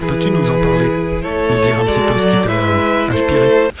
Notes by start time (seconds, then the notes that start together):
0.00 E3 E4 G#4 B4
1.21 A3 A4 C#5
1.86 G#3 F#4 D5
2.15 F#3
2.46 G#3 E4 B4 E5
3.09 A3 A4 C5